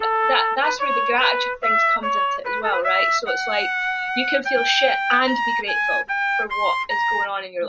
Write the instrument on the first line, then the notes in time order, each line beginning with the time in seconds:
trumpet
0.00 A4
0.63 B4
0.78 C#5
1.19 B4
1.61 E5
2.02 C#5
2.44 B4
2.63 A4
2.72 B4
2.83 E5
3.26 F#5
4.44 G5
5.25 A#5
5.66 G#5
6.08 G5
6.49 C6
6.88 A#5